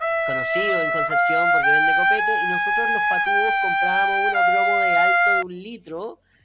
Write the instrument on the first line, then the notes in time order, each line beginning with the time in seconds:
trumpet
0.00 E5
1.09 F5
1.63 G5
2.17 G#5
3.26 G5
4.34 F5